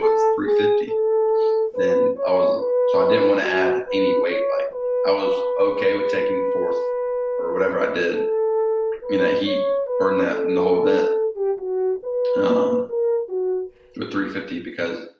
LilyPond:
\new Staff \with { instrumentName = "horn" } { \time 4/4 \tempo 4 = 140 a'4 gis'4 a'2 | b'4 cis''4 b'2 | fis'4 b'4 cis''4 b'4~ | b'1~ |
b'2. a'4~ | a'4 b'4 cis''4 b'4 | a'2~ a'8 g'8 fis'4 | b'2 ais'4 fis'4 | }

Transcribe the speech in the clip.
was 350. Then I was so I didn't want to add any weight. Like I was okay with taking fourth or whatever I did in that heat or in that in the whole event um, with 350 because